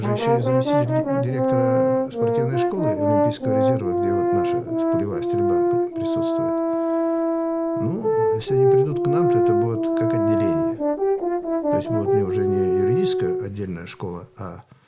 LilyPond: \new Staff \with { instrumentName = "horn" } { \time 4/4 \tempo 4 = 142 gis8 ais8 c'8 d'8 dis'8 cis'8 c'4~ | c'4 ais4 f'8 dis'8 d'4 | c'4 f'2 e'4 | f'2 e'2~ |
e'2. a'4 | g'4 f'2 e'4~ | e'4. d'8 g'8 f'8 e'8 d'8 | e'8 g'8 fis'2. | }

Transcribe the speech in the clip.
же еще и заместитель директора спортивной школы Олимпийского резерва, где вот наша пулевая стрельба присутствует– ну, если они придут к нам, то это будет как отделение. То есть будет не уже не юридическая отдельная школа, а